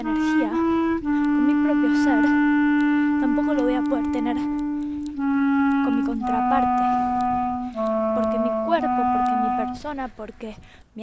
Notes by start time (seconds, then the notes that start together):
0.00 D#4
0.48 E4
1.01 D4
5.14 C#4
6.17 B3
7.72 A3
8.76 B3